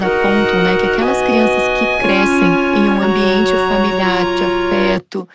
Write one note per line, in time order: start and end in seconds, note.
0.00 1.00 D#4
0.00 2.00 F#4
0.00 1.01 A#4
0.00 1.00 F#5
1.00 2.01 B3
1.00 2.01 D#5
1.00 3.00 G#5
2.00 3.01 C#4
2.00 2.99 F4
2.00 4.98 C#5
2.99 4.98 F#3
2.99 3.99 F#4
2.99 4.98 A#5
4.01 4.98 F4